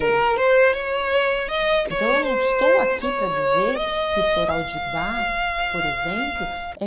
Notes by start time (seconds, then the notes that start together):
0.00 A#4
0.36 C5
0.73 C#5
1.48 D#5
1.90 C#5
2.23 C5
3.01 C#5
3.75 D#5
4.49 F5